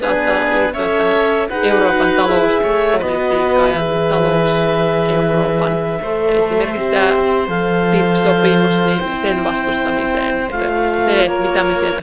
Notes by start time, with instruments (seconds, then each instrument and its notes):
0.00 cello B3, horn D4, oboe G#4, clarinet B4
0.73 cello C#4, horn A4, oboe C#5, clarinet E5
1.49 cello D#4, horn G#4, oboe B4, clarinet F#5
1.88 horn F#4
2.23 cello E4, horn G#4, clarinet E5
2.62 cello A3, oboe C#5
2.98 cello B3, horn F#4, oboe B4, clarinet D#5
3.73 cello E3, horn G#4, clarinet E5
6.01 cello A3, horn A4, oboe C5
6.75 cello C4, horn G4
7.47 cello F3, horn A4, clarinet F5
8.99 cello C4, horn E4, clarinet G5
10.51 cello A3, horn F4, clarinet F5
11.24 cello A#3, oboe A#4, clarinet C#5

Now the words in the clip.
saattaa liittyä tähän Euroopan talouspolitiikkaan ja talous Euroopan. Esimerkiksi tämä TIP-sopimus, niin sen vastustamiseen. Että se, että mitä me sieltä